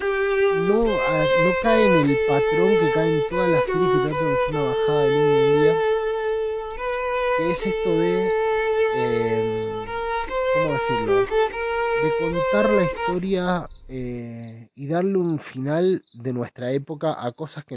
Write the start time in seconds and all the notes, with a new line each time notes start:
0.00 G4
0.86 C5
1.63 B4
2.07 A4
3.30 B4
3.67 F#4
4.11 B4
4.51 A4
6.77 B4
7.60 A4
9.86 A#4
10.29 C5
10.68 A#4
11.07 G4
11.30 A4
11.52 A#4
12.32 C5
12.96 A#4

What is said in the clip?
no, no cae en el patrón que cae en todas las series que tratan de ser una bajada de línea hoy en día. Que es esto de. Em, ¿Cómo decirlo? de contar la historia eh, y darle un final de nuestra época a cosas que